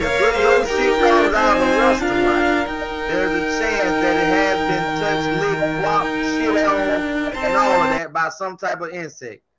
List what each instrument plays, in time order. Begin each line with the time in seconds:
0.00 cello A#3, viola A#4, violin C#5 F5
0.32 viola G#4, violin C5
0.62 violin A#4 G5
0.69 cello D#4, viola G4
0.98 cello D4, viola F4
1.34 cello C4, viola D#4, violin C5 G#5
1.99 cello D4, viola F4, violin A#4 F5
2.66 cello D#4, viola D#4, violin G5
4.68 cello D#3
6.00 cello D#4
6.65 cello D4
7.32 cello C4, violin C5 A5